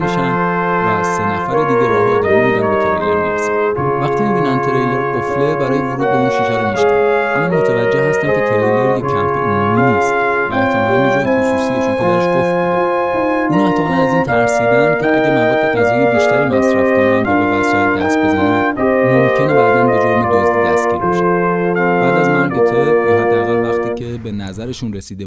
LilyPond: <<
  \new Staff \with { instrumentName = "trumpet" } { \time 4/4 \tempo 4 = 80 c''2 cis''4 dis''8 cis''8 | c''4 cis''2. | fis''4 f''4 dis''2 | cis''4 f''4 g''4 gis''4~ |
gis''2 ais''4 f''4 | g''4 f''4 dis''4 f''4 | g''4 dis''4 f''8 dis''8 d''4 | c''4 f''4 d''2 | }
  \new Staff \with { instrumentName = "horn" } { \time 4/4 a'2 ais'2 | gis'1 | cis''2. c''4 | gis'2 cis''4 c''4~ |
c''2 ais'8 c''8 d''4 | dis''4 d''4 c''4 ais'4~ | ais'4 c''2 ais'4 | a'2 f'2 | }
  \new Staff \with { instrumentName = "trombone" } { \time 4/4 f'2. dis'4~ | dis'4 f'2. | fis'4 gis'4 ais'4 gis'8 fis'8 | f'2. e'4 |
f'2. ais'4~ | ais'4. gis'8 g'4 f'4 | dis'8 f'8 g'4 f'2~ | f'4 c'4 ais2 | }
  \new Staff \with { instrumentName = "tuba" } { \time 4/4 f2 ais8 gis8 g4 | gis4 cis2 cis'8 c'8 | ais4 gis4 fis4 gis4 | cis4 cis'4 c'8 g8 c'4 |
f4 f'8 dis'8 d'8 c'8 ais4 | dis'4 ais4 c'4 d'4 | dis'8 d'8 c'8 ais8 a4 ais4 | f2 ais2 | }
>>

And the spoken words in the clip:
میشن و سه نفر دیگه راهو ادامه میدن و به تریلر می‌رسن. وقتی می‌بینن تریلر قفله برای ورود به اون شیشه رو میشکنن. اما متوجه هستن که تریلر یه کمپ عمومی نیست و احتمالا یه جای خصوصیه چون که درش قفل بوده. اونا احتمالا از این ترسیدن که اگه مواد غذایی بیشتری مصرف کنن یا به وسایل دست بزنن ممکنه بعدا به جرم دزدی دستگیر بشن. بعد از مرگ تد یا حداقل وقتی که به نظرشون رسیده